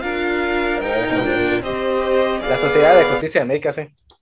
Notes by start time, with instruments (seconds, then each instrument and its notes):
0.00 cello D4, viola F4, violin A#4 F5
0.80 cello D#4, viola D#4, violin G5
1.23 cello D4, viola F4
1.60 cello C4, viola G4, violin C5 D#5
2.40 cello B3, viola G#4, violin D5 F5